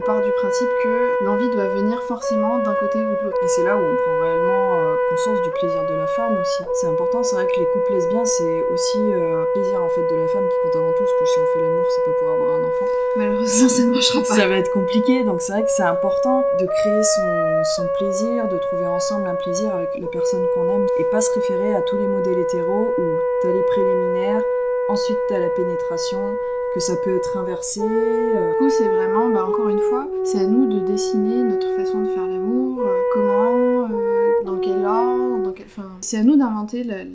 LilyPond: \new Staff \with { instrumentName = "horn" } { \time 4/4 \tempo 4 = 54 b'2 cis''4 b'4~ | b'4 cis''4 b'2~ | b'1~ | b'2 cis''4 dis''4 |
cis''2 b'2~ | b'1~ | b'4 a'4. gis'8 fis'4~ | fis'4. b'4 ais'8 fis'4 | }